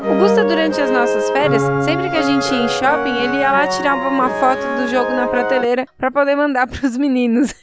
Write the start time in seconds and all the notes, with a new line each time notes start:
0.00 G3 A#3 A#4 D#5
0.35 C#5
0.68 G#3 D#4 G#4 C5
1.40 C#3 C#4 F5
2.10 C#4 G#4 C#5
2.48 B3
2.83 A#3 C#4 F#5
3.18 G#3
3.51 F#3 F#4 A#5
3.87 F4
4.23 G#3 D#4 G#5
4.57 C#4
4.93 D#4 C5
5.30 F#5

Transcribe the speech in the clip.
O Gusta, durante as nossas férias, sempre que a gente ia em shopping, ele ia lá tirava uma foto do jogo na prateleira para poder mandar pros meninos.